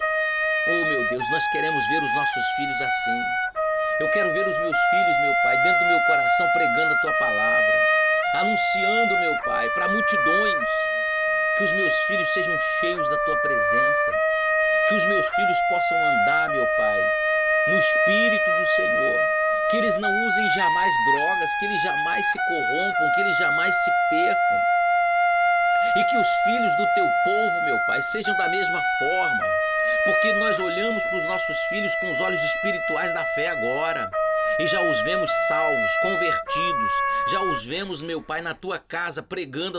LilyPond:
\new Staff \with { instrumentName = "trumpet" } { \time 4/4 \tempo 4 = 51 dis''4 gis''4 fis''4 dis''4 | f''2 dis''4 f''4 | d''4 dis''2 d''4 | dis''4 f''4 dis''2~ |
dis''4 fis''8 ais''8 gis''4 fis''8 f''8~ | f''1 | fis''4 dis''4 e''2~ | e''4 dis''4 e''4 cis''4 | }